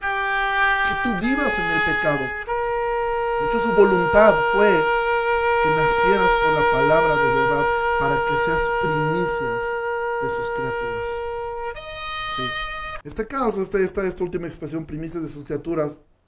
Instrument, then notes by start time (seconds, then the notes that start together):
oboe
0.01 G4
1.22 G#4
2.47 A#4
11.74 D#5